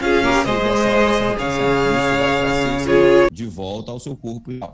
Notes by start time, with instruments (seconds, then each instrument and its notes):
0.00 cello C#4, viola F4, violin G#4 F5
0.23 viola G4, violin A#4
0.44 cello G#3, viola G#4, violin C5 D#5
1.38 cello C#3, violin C#5 F5
2.85 viola F4, violin G#4 C#5